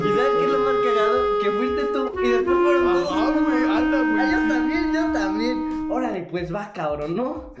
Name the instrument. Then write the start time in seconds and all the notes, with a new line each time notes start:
clarinet
0.00 G#4
2.13 F#4
2.43 F4
3.09 D#4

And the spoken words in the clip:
¿Y sabes qué es lo más cagado? Que fuiste tú y después fueron Ajá, todos. uno güey, anda, güey, Ah, yo también, yo también. Órale, pues va, cabrón, ¿no?